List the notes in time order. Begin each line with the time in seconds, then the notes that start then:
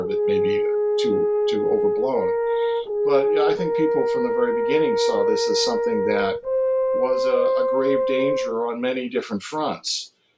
0.00 G#4
2.12 A#4
2.85 G#4
3.57 A#4
6.43 C5